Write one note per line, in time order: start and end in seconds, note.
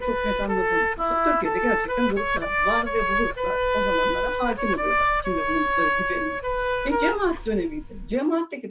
0.00 0.48 B4
0.48 0.95 A4
0.98 1.44 E4
1.44 1.88 A4
1.88 2.11 B4
2.15 2.39 C#5
2.40 2.85 D5
2.85 3.32 C#5
3.36 4.55 B4
4.56 4.76 C#5
4.76 5.23 D5
5.23 6.42 C#5
6.43 6.90 B4
6.90 7.14 A#4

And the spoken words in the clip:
çok net anladığım için söylüyorum. Türkiye'de gerçekten gruplar var ve bu gruplar o zamanlara hakim oluyorlar içinde bulundukları güç elinde. E cemaat dönemiydi. Cemaatteki